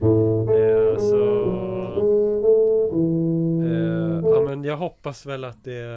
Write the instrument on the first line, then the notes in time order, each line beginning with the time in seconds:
tuba
0.00 A2
0.46 A3
0.95 G#3
1.44 F#3
1.95 G#3
2.42 A3
2.91 E3
4.22 A3